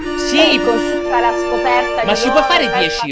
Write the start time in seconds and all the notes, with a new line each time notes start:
0.00 D4 F4 D5 A#5
1.01 A#3 A5
2.01 A#4 G5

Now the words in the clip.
Sì, Eh, con tutta la scoperta ma di ci loro, puoi fare sai, 10 il